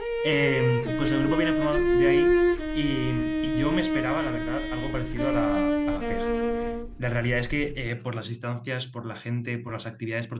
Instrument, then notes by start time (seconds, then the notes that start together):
viola
0.00 A#4
0.86 D#4
1.72 F4
2.58 D#4
5.17 D4
6.00 A#3